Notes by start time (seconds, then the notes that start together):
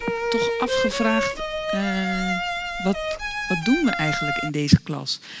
0.00 A#4
0.67 C5
0.90 C#5
1.37 D#5
1.81 F5
2.93 D#5
3.19 G#5
3.62 G5
3.84 F5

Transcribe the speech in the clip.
toch afgevraagd. Uh, wat, wat doen we eigenlijk in deze klas?